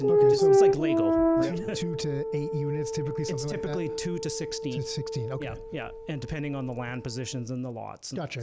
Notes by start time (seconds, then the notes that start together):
0.00 G#4
0.38 G4
0.78 E4
1.50 A4